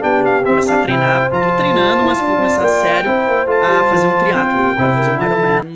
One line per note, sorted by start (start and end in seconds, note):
0.00 0.46 B3
0.00 0.43 D4
0.00 0.87 G4
0.00 0.24 G5
0.24 0.44 F5
0.44 0.66 C4
0.44 0.86 C4
0.44 0.66 E5
0.66 0.88 D4
0.66 0.87 F5
0.86 1.30 C3
0.86 1.31 E4
0.86 2.18 C5
0.86 1.30 G5
1.31 1.74 F3
1.31 3.03 F4
1.31 2.62 A5
1.75 1.96 F4
2.00 2.19 E4
2.19 2.37 D4
2.19 3.05 D5
2.37 2.58 C4
2.60 3.04 A#3
2.60 3.49 G5
3.04 3.27 C4
3.04 3.46 E4
3.04 4.54 C5
3.27 3.46 A#3
3.46 3.66 A3
3.46 4.76 F4
3.46 4.35 A5
3.66 3.88 G3
3.91 4.33 F3
4.33 4.76 C4
4.33 5.19 G5
4.54 4.76 G4
4.77 5.18 C3
4.77 5.62 E4
4.77 4.96 C5
4.96 5.17 A#4
5.18 5.61 F3
5.18 5.62 A4
5.18 5.62 A5